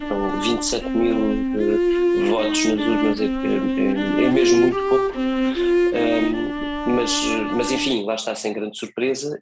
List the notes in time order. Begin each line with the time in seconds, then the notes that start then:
0.00 D4
0.81 C4
1.59 F4
2.37 D#4
2.76 D4
3.17 C4
3.95 D4
4.32 F4
4.71 G4
5.14 C4
5.55 F4
5.93 D#4
6.33 D4